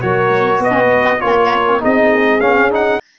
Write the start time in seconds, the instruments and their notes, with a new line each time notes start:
0.00 tuba F#3, trombone F#4, horn A#4, trumpet C#5
0.58 tuba B3, horn B4, trumpet D#5
1.20 tuba A#3, trombone F4, horn A#4, trumpet C#5
1.79 tuba C4, trombone D#4, horn G#4, trumpet D#5
2.40 tuba C#4, trombone C#4, trumpet F5
2.71 trombone D#4, trumpet F#5